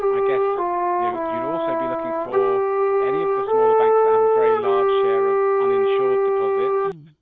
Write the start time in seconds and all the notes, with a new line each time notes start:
0.00 G4
0.57 F4
1.13 E4
2.32 G4
3.47 A4
4.62 G4